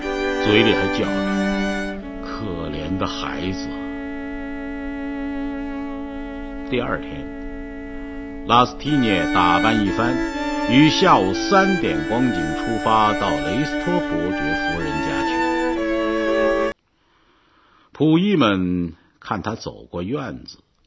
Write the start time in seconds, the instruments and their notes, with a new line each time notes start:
0.00 cello B3, viola D4, violin G4 G5
1.02 cello G3, violin D5 F#5
1.97 cello A3, viola C#4, violin A4 E5
8.85 cello D4, viola D4, violin F#5
9.85 cello C#4, viola E4, violin A5
10.33 viola D4
10.85 viola E4
11.33 violin G5
11.83 cello D4, violin F#5
12.81 viola D4
14.30 violin G5
14.76 cello C#4, viola E4, violin A5
15.26 cello B3
15.75 cello A3, violin C#5
16.24 violin G4